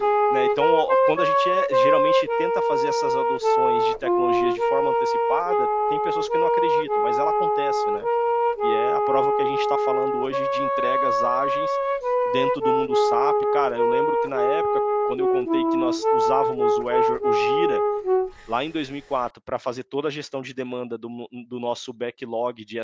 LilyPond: \new Staff \with { instrumentName = "saxophone" } { \time 4/4 \tempo 4 = 105 gis'4 ais'8 c''8 cis''4 c''4 | ais'2 a'4 f'4 | ais'4. gis'4. ais'4 | gis'2 ais'4 gis'4~ |
gis'2 cis''2~ | cis''4 b'4 a'8 gis'4. | ais'4 gis'4. fis'8 e'4 | a'4 gis'8 a'8 gis'4. fis'8 | }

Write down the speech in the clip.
Né? Então, quando a gente é, geralmente tenta fazer essas adoções de tecnologias de forma antecipada, tem pessoas que não acreditam, mas ela acontece, né? E é a prova que a gente está falando hoje de entregas ágeis dentro do mundo SAP. Cara, eu lembro que na época, quando eu contei que nós usávamos o Azure, o Gira, lá em 2004, para fazer toda a gestão de demanda do, do nosso backlog de